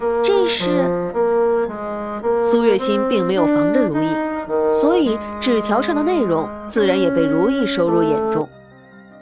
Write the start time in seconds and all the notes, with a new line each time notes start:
0.00 A#3
0.59 F3
1.13 A#3
1.67 G#3
2.21 A#3
2.78 C4
3.35 D4
3.93 D#4
4.47 D#3
5.04 G#3
6.74 C#4
7.86 A3